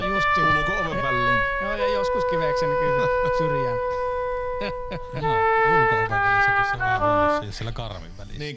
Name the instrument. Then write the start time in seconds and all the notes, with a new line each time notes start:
oboe
0.00 D5
0.90 C#5
1.78 B4
5.21 A4
6.09 G4
6.79 F#4
6.98 D4